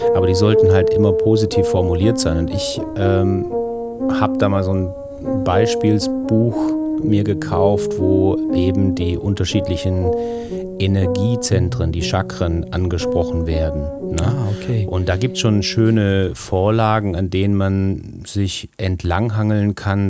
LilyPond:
\new Staff \with { instrumentName = "tuba" } { \time 4/4 \tempo 4 = 120 ais4 a2 ais4 | c'4 cis'8 dis'8 f'4 ais4 | c'4 cis'4. c'8 ais4 | c'8 cis'8 dis'4 dis4 gis4 |
dis'4 c'4 gis4 cis'4 | ais4 fis4 b4 b,4 | fis2 b4 cis'4 | fis1 | }